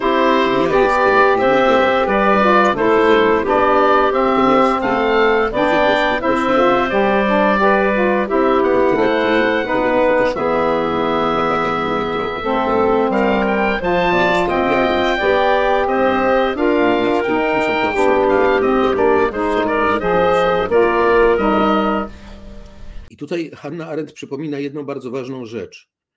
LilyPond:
<<
  \new Staff \with { instrumentName = "oboe" } { \time 4/4 \tempo 4 = 87 c''4 d''4 e''4 d''4 | c''4 d''4 e''4 f''4 | g''4 e''4 d''2 | e''8 fis''2~ fis''8 e''4~ |
e''2. f''8 g''8 | a''4 g''2 dis''4 | f''4 g''4. f''8 dis''8 d''8 | c''8 d''8 dis''4 d''4 dis''4 | }
  \new Staff \with { instrumentName = "clarinet" } { \time 4/4 g'2 c''4 b'4 | a'4 g'2 a'4 | d''4 c''2 b'4 | g'4 c''4 b'4 gis'4~ |
gis'2 a'4 ais'4 | c''8 d''8 dis''4 d''4 c''4 | ais'2 g'2 | gis'8 ais'8 c''4 ais'2 | }
  \new Staff \with { instrumentName = "saxophone" } { \time 4/4 e'4 g'2~ g'8 f'8 | e'4 d'4 c'2 | d'4 e'8 f'8 g'8 d'8 g'8 f'8 | e'2 dis'4 b4~ |
b2 c'2 | f'2 g'2 | f'4 dis'4 d'4 c'8 d'8 | dis'4 gis'4 f'4 dis'4 | }
  \new Staff \with { instrumentName = "bassoon" } { \time 4/4 c'4 b4 c'4 g4 | a4 b4 c'4 a4 | b4 c'4 g2 | c'8 b8 a4 b4 e4~ |
e2 a4 g4 | f4 c'4 b4 c'4 | d'4 dis'4 b4 c'8 ais8 | gis4 f4 ais4 g4 | }
>>